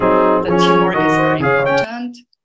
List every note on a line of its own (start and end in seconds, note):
0.00 0.45 F#3
0.00 0.46 C4
0.00 0.43 D#4
0.00 0.46 G#4
0.43 0.93 F3
0.43 0.90 G#4
0.43 0.92 C#5
0.49 0.93 C#4
0.92 1.38 D#3
0.92 1.40 F#4
0.92 1.16 A#4
0.92 1.39 D#5
1.16 1.39 C5
1.38 1.84 C#3
1.38 1.64 G#4
1.38 1.84 C#5
1.38 1.65 F5
1.65 1.84 C#4
1.65 1.84 G5